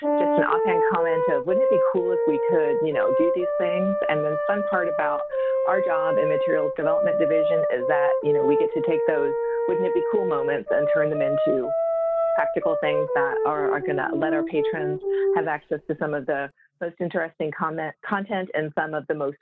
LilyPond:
\new Staff \with { instrumentName = "horn" } { \time 4/4 \tempo 4 = 124 d'4 a'4 b'4 c''4 | ais'2 c''4 d''4~ | d''2. c''4~ | c''2 d''2 |
c''4 a'4 ais'2~ | ais'2 d''4 dis''4 | e''2 d''8 c''8 b'8 a'8 | g'8 fis'8 e'4 a'8 fis'8 g'4 | }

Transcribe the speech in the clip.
just an offhand comment of, wouldn't it be cool if we could, you know, do these things? And then fun part about our job in materials development division is that, you know, we get to take those wouldn't it be cool moments and turn them into practical things that are, are going to let our patrons have access to some of the most interesting comment, content in some of the most